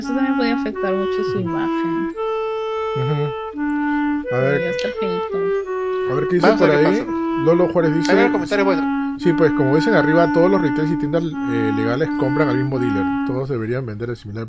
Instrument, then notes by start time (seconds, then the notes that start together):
clarinet
0.00 C#4
0.71 F#4
1.41 E4
2.13 A4
3.53 D4
4.24 B4
4.94 A4
5.29 G4
5.63 F#4
6.35 D4
7.03 E4
7.77 D4
8.47 C#4
9.18 D4
11.28 C#4
12.01 D4
12.70 C#4